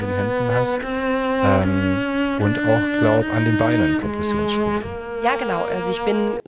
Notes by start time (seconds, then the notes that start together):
0.00 B3
0.82 C4
1.63 C#4
2.41 D4
3.20 D#4
4.02 G#3
4.81 A#3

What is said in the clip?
den Händen hast ähm, und auch, glaub, an den Beinen Kompressionsstrümpfe. Ja, genau. Also ich bin